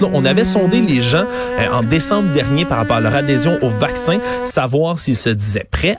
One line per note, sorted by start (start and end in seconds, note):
0.00 0.90 F#3
0.93 1.83 B3
1.83 2.72 C#4
2.72 3.61 D4
3.61 4.51 B3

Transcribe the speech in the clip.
Là, on avait sondé les gens en décembre dernier par rapport à leur adhésion au vaccin savoir s'ils se disaient prêts